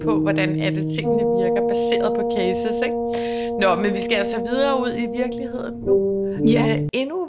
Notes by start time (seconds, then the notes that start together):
0.00 D#3
1.03 A#3
5.85 G3
6.36 D3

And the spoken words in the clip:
på, hvordan er det, tingene virker, baseret på cases. Ikke? Nå, men vi skal altså videre ud i virkeligheden nu. Ja. Uh, endnu